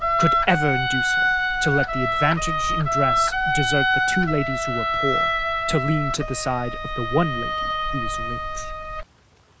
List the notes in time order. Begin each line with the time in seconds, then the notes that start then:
0.00 E5
0.46 F#5
1.87 E5
2.35 D#5
2.85 E5
3.31 F#5
4.26 E5
6.19 D#5